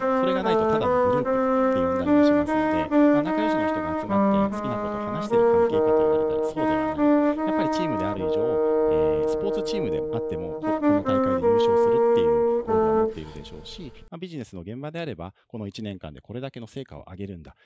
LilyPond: \new Staff \with { instrumentName = "bassoon" } { \time 4/4 \tempo 4 = 147 c'4 a4 b4 c'4~ | c'4 d'4 dis'4 d'4 | dis'2 g4 gis4~ | gis4 ais4 dis2 |
dis'4 d'4 dis'2 | dis1~ | dis2 dis'8 d'8 c'4 | ais2. a4 | }